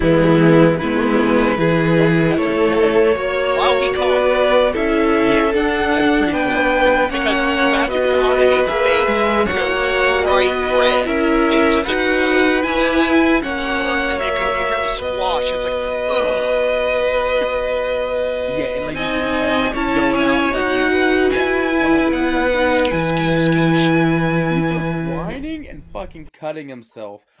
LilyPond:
<<
  \new Staff \with { instrumentName = "violin" } { \time 4/4 \tempo 4 = 76 e'4 b'2 cis''4~ | cis''4 d''4 e''4 fis''4 | g''4 fis''4 dis''4 e''4 | fis''4 dis''4 e''4 fis''4 |
gis''4 fis''4 e''4 dis''4~ | dis''1 | gis''4 a''8 gis''8 fis''4 gis''4 | fis''4 gis''2. | }
  \new Staff \with { instrumentName = "violin" } { \time 4/4 b4 e'4 gis'4 a'4 | cis''4 b'4 a'2 | b'4 cis''4 b'2 | cis''4 b'4 ais'4 b'4~ |
b'4 cis''2 b'4~ | b'1 | dis''4 cis''4. b'4.~ | b'1 | }
  \new Staff \with { instrumentName = "viola" } { \time 4/4 gis4 b4 e'2 | fis'2 e'4 d'4~ | d'4 cis'4 fis'4 gis'4 | fis'2 e'4 fis'4 |
e'4 cis'4 fis'2~ | fis'1 | dis'4 e'4 fis'4. e'8~ | e'8 dis'8 e'2. | }
  \new Staff \with { instrumentName = "cello" } { \time 4/4 e4 gis4 e4 a4 | ais4 b4 cis'4 d'4 | b4 ais4 b4 ais8 gis8 | ais4 b4 cis'4 dis'4 |
e'4 ais2 b4~ | b1 | c'4 cis'4 dis'4 e'4 | b4 e2. | }
>>